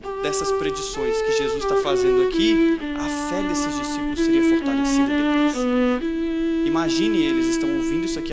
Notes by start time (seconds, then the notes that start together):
0.03 G4
0.93 A4
1.60 G4
1.85 F#4
2.32 E4
2.80 D4
4.16 E4
4.61 C#4
5.08 D4
5.53 B3
6.00 E4